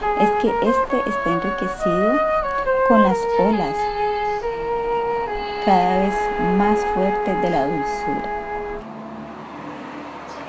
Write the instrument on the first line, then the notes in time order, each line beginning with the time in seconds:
flute
0.01 G#4
0.45 A#4
0.64 C5
0.88 C#5
1.78 D#5
2.42 C#5
2.65 C5
3.09 A#4
3.52 G#4
4.41 A#4
5.26 G#4